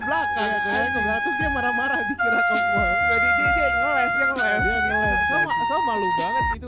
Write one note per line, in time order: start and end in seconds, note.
0.00 2.18 G#5
2.18 4.36 F5
4.36 4.90 F#5
4.90 5.45 G#5
5.48 6.55 A#5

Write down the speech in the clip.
belakang. Iya, ke belakang. Terus dia marah-marah dikira ke ball. Nggak, dia, dia, dia ngeles, dia ngeles. Dia ngeles, So, sama, anjing. sama malu banget itu